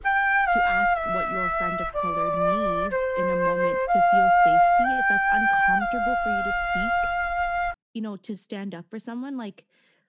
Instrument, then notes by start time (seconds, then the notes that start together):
flute
0.04 G5
0.46 F5
0.95 E5
1.93 D5
2.90 C5
3.87 F5
4.84 G5
5.80 F5